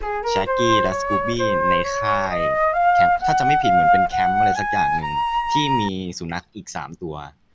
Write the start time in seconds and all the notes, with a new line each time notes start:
0.01 G#4
0.22 A#4
0.45 C5
0.89 C#5
1.38 C5
1.83 C#5
2.29 D#5
2.73 F5
3.19 F#5
3.62 F5
4.10 F#5
4.54 G#5
5.01 A#5